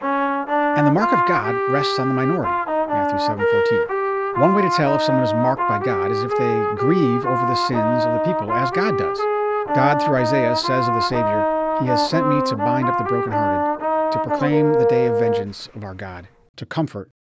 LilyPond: \new Staff \with { instrumentName = "trombone" } { \time 4/4 \tempo 4 = 124 cis'4 d'4 f'4 g'4~ | g'4 f'8 dis'8 d'4 ais'4 | g'4 f'4 dis'4. f'8 | g'4 gis'4 g'4 f'4 |
dis'4. f'8 g'4 gis'4 | d'4 dis'4 f'4 dis'4~ | dis'8 d'8 c'4 d'8 f'8 g'8 d'8~ | d'8 dis'4 d'16 c'16 ais2 | }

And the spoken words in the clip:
And the mark of God rests on the minority. Matthew 7:14. One way to tell if someone is marked by God is if they grieve over the sins of the people, as God does. God, through Isaiah, says of the Savior, He has sent me to bind up the brokenhearted, to proclaim the day of vengeance of our God, to comfort